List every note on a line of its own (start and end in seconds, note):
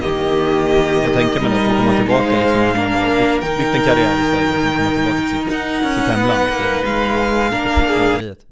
0.00 1.38 D#3
0.00 1.37 A#3
0.00 1.38 G4
0.00 2.05 D#5
1.38 2.06 G3
1.38 2.74 D#4
1.38 2.08 A#4
2.07 2.75 G#3
2.07 2.76 C5
2.07 3.40 F5
2.74 3.42 A#3
2.74 3.42 D4
2.74 6.17 A#4
3.40 5.47 D#3
3.40 7.51 D#4
3.40 5.45 G5
5.49 5.83 D#4
5.49 6.84 F#5
5.83 6.13 C#4
6.13 6.48 B3
6.13 7.50 B4
6.49 6.83 A#3
6.84 7.52 G#3
6.84 8.20 F5
7.50 8.20 A#3
7.50 8.19 D4
7.50 7.84 A#4
7.87 8.20 G#4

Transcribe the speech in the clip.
man kan vinna. Jag kan tänka mig att få komma tillbaka liksom när man då har byggt, byggt en karriär i Sverige och sen komma tillbaka till sitt, sitt hemland. Att det ja, lite pricken över i.